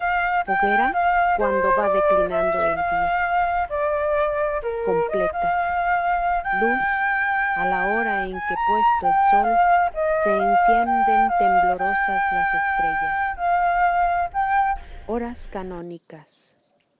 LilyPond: \new Staff \with { instrumentName = "flute" } { \time 4/4 \tempo 4 = 130 f''4 g''4 f''4 c''4 | d''4 e''4 f''2 | d''2 ais'4 dis''8 f''8~ | f''2 g''2~ |
g''2 gis''8 ais''4 g''8~ | g''8 f''4 dis''4 f''4 g''8~ | g''8 f''4 g''2~ g''8~ | g''4 f''2 g''4 | }